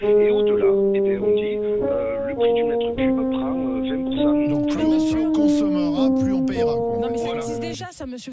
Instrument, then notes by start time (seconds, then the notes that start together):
tuba
0.01 G#3
0.59 G3
1.20 G#3
1.81 C#4
2.37 A#3
2.96 C4
4.16 D4
4.78 D#4
5.36 D4
5.95 C4
6.55 A#3